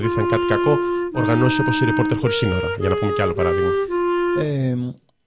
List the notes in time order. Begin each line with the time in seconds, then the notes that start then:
0.00 F4
1.11 D#4
2.22 A#4
2.78 G#4
3.35 G4
3.87 F4